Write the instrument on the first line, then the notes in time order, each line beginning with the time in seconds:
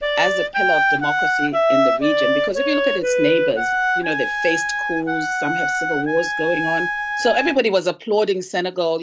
clarinet
0.01 D5
0.53 G5
1.00 F#5
1.52 E5
2.00 D5
2.53 C#5
3.01 B4
3.55 F#5
4.02 G#5
5.06 F#5
6.05 G#5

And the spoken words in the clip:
as a pillar of democracy in the region because if you look at its neighbors, you know, they've faced coups, some have civil wars going on. So everybody was applauding Senegal.